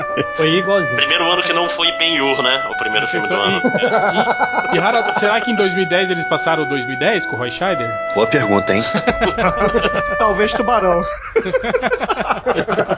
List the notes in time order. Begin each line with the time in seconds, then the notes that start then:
0.00 D5
1.84 E5
2.70 F#5
7.65 E5
9.41 D5